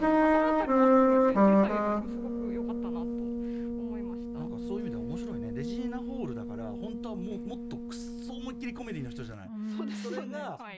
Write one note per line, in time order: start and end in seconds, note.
0.00 0.66 D#4
0.66 1.33 C4
1.34 1.67 G3
1.67 2.00 G#3
2.00 9.33 A#3